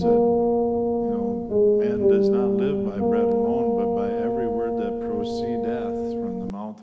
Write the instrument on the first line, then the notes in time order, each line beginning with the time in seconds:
tuba
0.00 A#3
1.49 G#3
1.99 G3
2.99 A#3